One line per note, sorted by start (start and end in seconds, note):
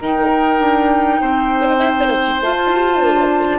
0.00 0.58 D#4
0.00 2.41 D#4
0.00 1.20 A#4
0.00 2.41 G5
0.58 1.19 D4
1.20 2.41 C4
1.20 3.58 C5
2.41 3.58 F4
2.41 3.01 F4
2.41 3.58 A5
3.01 3.58 D4